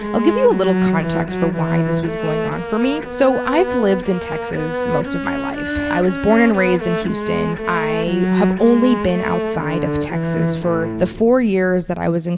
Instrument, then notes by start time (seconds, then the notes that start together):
cello
0.00 G#3
0.50 F#3
1.02 E3
1.28 F#3
1.53 E3
2.06 A3
2.52 A#3
3.03 B3
4.03 A#3
4.55 B3
5.05 C#4
5.54 D4
6.05 C#4
6.54 B3
6.80 A3
7.07 G#3
7.57 A3
8.06 F#3
8.57 G#3
9.08 A3
9.58 D3
10.10 E3
10.61 A2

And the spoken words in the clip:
I'll give you a little context for why this was going on for me. So i've lived in texas most of my life. I was born and raised in houston. I have only been outside of texas for the four years that i was in